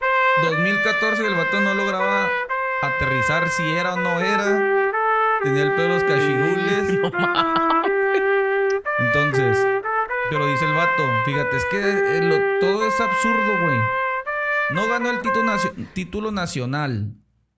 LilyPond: \new Staff \with { instrumentName = "trumpet" } { \time 4/4 \tempo 4 = 122 c''4 d''4. c''4. | b'4 c''2. | b'8 a'8 g'4 a'4 g'4~ | g'2~ g'8 f'8 e'4 |
g'2 d''4 g'4 | a'8 b'8 c''2 b'4 | g'2 c''2~ | c''4 d''4 c''8 b'8 c''4 | }